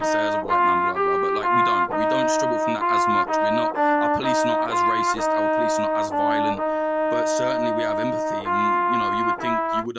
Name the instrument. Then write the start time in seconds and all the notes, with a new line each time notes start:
trombone
0.00 D#4
0.49 F4
0.95 G4
1.42 F4
1.91 D#4
2.80 F4
3.27 D#4
3.75 D4
4.23 D#4
4.70 F4
5.18 D#4
6.10 D4
6.57 D#4
8.44 F4
9.39 E4